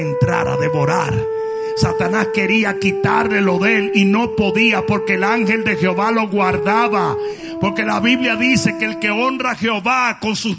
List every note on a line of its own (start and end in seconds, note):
0.00 1.04 B4
1.04 2.62 A4
2.62 4.20 G4
4.22 6.30 A4
6.30 7.35 G#4
7.37 9.48 E4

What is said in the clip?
entrar a devorar. Satanás quería quitarle lo de él y no podía porque el ángel de Jehová lo guardaba. Porque la Biblia dice que el que honra a Jehová con sus